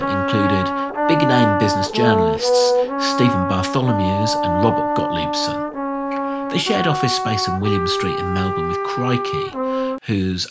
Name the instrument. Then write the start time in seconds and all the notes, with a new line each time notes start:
trombone
0.00 C#4
0.94 D4
1.93 A3
2.39 B3
2.86 C#4
3.82 D4
5.72 C#4
6.65 F#4
7.64 G4
9.52 C4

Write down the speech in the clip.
included big name business journalists Stephen Bartholomeusz and Robert Gottliebsen. They shared office space in William Street in Melbourne with Crikey, whose